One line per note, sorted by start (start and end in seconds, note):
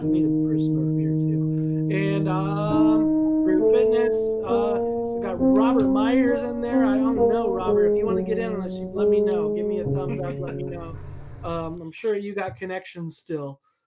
0.00 2.69 D#3
2.69 3.59 D#4
3.59 4.47 A3
4.47 5.37 A#3
5.39 6.26 C4
6.26 6.70 C#4
6.70 7.15 C4
7.16 7.61 A#3
7.66 8.06 G#3
8.06 8.94 F#3
8.94 9.84 G#3
9.85 10.75 C#3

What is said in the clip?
I need to brew some more beer too. And um, Brute Fitness. Uh, I got Robert Myers in there. I don't know, Robert. If you want to get in on this, you let me know. Give me a thumbs up. let me know. Um, I'm sure you got connections still,